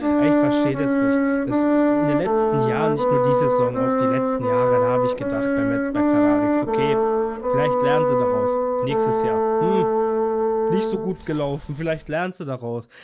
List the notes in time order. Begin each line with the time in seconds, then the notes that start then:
0.00 D4
0.72 C#4
1.48 D4
2.24 A3
2.96 B3
3.73 C4
4.40 B3
5.19 C#4
5.93 D4
6.66 A3
7.41 B3
8.88 A3